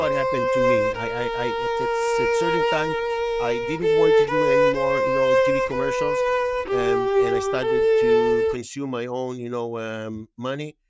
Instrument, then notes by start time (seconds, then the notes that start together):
violin
0.00 C5
0.94 A#4
3.82 A4
4.27 B4
4.74 C5
5.71 B4
6.67 G4
7.61 A4